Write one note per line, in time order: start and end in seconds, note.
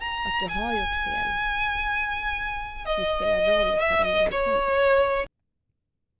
0.00 0.48 A#5
0.48 2.85 G#5
2.85 3.79 D#5
3.79 4.03 E5
4.03 4.27 D#5
4.31 5.26 C#5